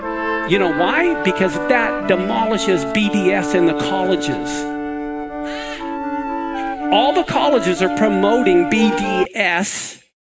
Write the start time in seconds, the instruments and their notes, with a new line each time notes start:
0.00 bassoon A3, clarinet E4, oboe A4, flute C5
0.50 bassoon B3, clarinet D4, oboe G4, flute B4
0.75 bassoon C4
0.99 bassoon D4, oboe F#4, flute A4
1.26 oboe E4
1.51 bassoon B3, oboe F#4, flute D5
1.99 bassoon G3, oboe B4, flute E5
2.49 bassoon A3, clarinet C#4, oboe A4
2.97 bassoon D3, clarinet D4, flute F#5
5.27 bassoon D4
5.75 bassoon C#4, clarinet E4, flute A5
5.99 clarinet D4
6.25 clarinet E4
6.53 flute G5
6.74 clarinet D4, bassoon D4, flute F#5
7.26 bassoon C#4, clarinet E4, flute E5
7.74 bassoon D4, clarinet D4, flute F5
8.72 bassoon A#3, oboe A#4, flute G5
9.01 bassoon A3, oboe C5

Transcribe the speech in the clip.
You know why? Because that demolishes BDS in the colleges. All the colleges are promoting BDS,